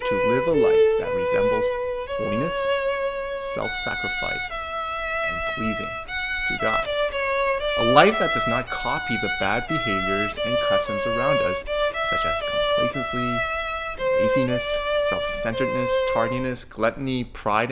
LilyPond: \new Staff \with { instrumentName = "violin" } { \time 4/4 \tempo 4 = 116 b'4 a'4 b'2 | cis''2. fis''4~ | fis''8. e''2. fis''16~ | fis''8. e''8 d''8 cis''4 d''4 e''16~ |
e''8. fis''2 e''4~ e''16 | d''4 cis''4. d''8 e''4 | d''4 e''2 c''4 | d''2 c''2 | }